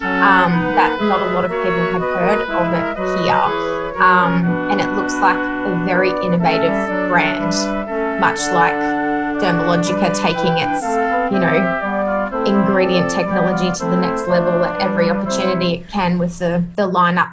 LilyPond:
<<
  \new Staff \with { instrumentName = "flute" } { \time 4/4 \tempo 4 = 122 fis''2 e''2 | dis''4 e''4 dis''4 cis''4~ | cis''4 b'2. | d''4 e''4 d''8 e''4.~ |
e''4 fis''2 d''4~ | d''4 g''4 f''4 e''4 | d''4 c''4 d''2 | c''2 b'4 c''4 | }
  \new Staff \with { instrumentName = "oboe" } { \time 4/4 a'4 b'2 cis''4 | b'4. ais'8 b'2 | ais'4 fis'2.~ | fis'4 a'2 b'4 |
a'2. fis'4 | b'2 a'4 g'4~ | g'8 f'8 e'4 a'4 g'8 f'8 | e'4 d'2 e'4 | }
  \new Staff \with { instrumentName = "clarinet" } { \time 4/4 cis'4 dis'4 gis'4 fis'4~ | fis'4 e'4 fis'4 gis'4 | fis'8 cis'8 d'2.~ | d'4 cis'4 d'2 |
cis'4 d'2.~ | d'4 e'8 d'8 c'2 | b4 c'2 b4 | c'4 a4 g2 | }
  \new Staff \with { instrumentName = "bassoon" } { \time 4/4 fis4 b8 ais8 gis4 ais4 | b8 ais8 gis4 fis4 e4 | fis4 b,2. | b4 a8 g8 fis4 g4 |
a4 d2. | g4 e4 a8 b8 c'4 | g4 a8 g8 f4 g4 | a4 f4 g4 c4 | }
>>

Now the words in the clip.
um, that not a lot of people had heard of it here. Um, and it looks like a very innovative brand, much like Dermalogica taking its, you know, ingredient technology to the next level at every opportunity it can with the, the lineup